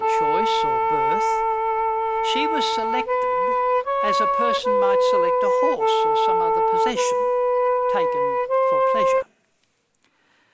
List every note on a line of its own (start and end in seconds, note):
0.00 3.06 A4
3.06 3.83 B4
3.83 4.60 C#5
4.63 5.76 B4
5.76 6.92 A4
6.94 8.48 B4
8.48 9.22 C5